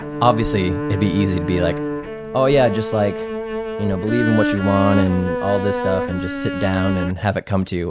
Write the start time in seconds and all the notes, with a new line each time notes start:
0.00 D3
2.05 A3
4.07 D4
4.57 C#4
5.07 B3
6.08 C#4